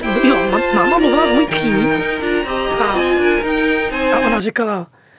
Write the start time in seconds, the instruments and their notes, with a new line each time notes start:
0.00 cello E4, viola G4, violin C5 G5
0.49 cello F4, viola F4, violin A5
0.98 cello A#3, violin D5 A#5
1.47 cello D#3, viola D#4, violin A#4 G5
1.98 cello D#4
2.21 cello D4, viola F4, violin A#5
2.44 cello C4, viola G4, violin D#5
2.73 cello A#3
2.92 cello C4, viola F4, violin G#5
3.17 cello D4, violin A#4
3.42 cello D#4, viola D#4, violin G5
3.90 cello C4, violin C5 G#5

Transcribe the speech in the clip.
jo, máma mluvila s mojí tchýní a, a ona říkala,